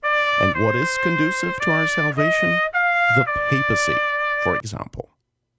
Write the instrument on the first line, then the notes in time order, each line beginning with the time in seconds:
trumpet
0.02 D5
0.54 C5
1.59 D5
2.16 D#5
2.73 F5
3.26 D5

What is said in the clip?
And what is conducive to our salvation? The papacy, for example